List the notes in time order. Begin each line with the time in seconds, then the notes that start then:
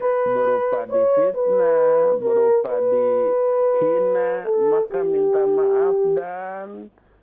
0.00 B4
0.89 C#5
1.33 B4
2.21 A#4
2.67 B4
4.44 A4
4.90 G4